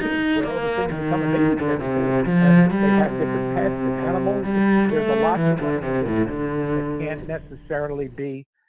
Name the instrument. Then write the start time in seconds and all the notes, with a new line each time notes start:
cello
0.00 D#4
0.43 A#3
0.90 D#3
1.59 D3
1.79 C3
2.25 F3
2.70 G3
3.06 C3
4.43 G3
4.89 A3
5.35 E3
5.60 D3
5.82 C3
6.04 A2
6.26 D3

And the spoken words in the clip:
too, where all of a sudden you become a babysitter too. And they have different pets and animals. And there's a lot to running a business that can't necessarily be